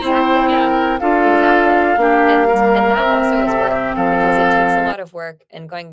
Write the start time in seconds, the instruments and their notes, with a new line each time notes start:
0.00 bassoon C4, clarinet E4, oboe C5, flute G5
0.50 oboe A#4
0.99 bassoon D4, clarinet F4, oboe A4, flute F5
1.97 bassoon A#3, clarinet D4, oboe G4
2.47 clarinet G3, oboe A#4
2.94 bassoon C4, clarinet C4, flute E5
3.45 bassoon C3, oboe A4
3.70 oboe G4
3.95 bassoon F3, oboe A4, flute F5